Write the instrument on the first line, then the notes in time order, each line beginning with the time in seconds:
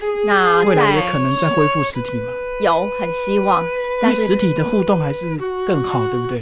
violin
0.00 G#4
0.93 C#5
1.94 B4
5.38 F#4